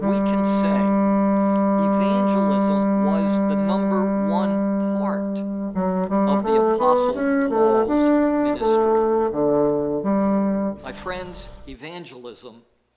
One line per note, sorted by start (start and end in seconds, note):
0.00 5.71 G3
5.74 6.08 F#3
6.08 6.42 G3
6.42 6.77 A3
6.77 7.12 B3
7.14 7.49 C#4
7.49 7.85 A3
7.86 8.58 D4
8.59 9.30 A3
9.31 10.03 D3
10.03 10.74 G3